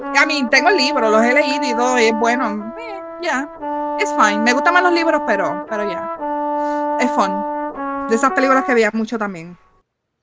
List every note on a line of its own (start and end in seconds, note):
0.00 0.52 C#4
0.53 2.57 D4
2.57 3.60 E4
3.60 5.67 D4
5.67 6.19 E4
6.19 7.74 D4
7.75 8.27 C#4
8.28 8.80 F#4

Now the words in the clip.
A mí tengo el libro, los he leído y todo, y es bueno. eh, Ya, es fine. Me gustan más los libros, pero, pero ya. Es fun. De esas películas que veía mucho también.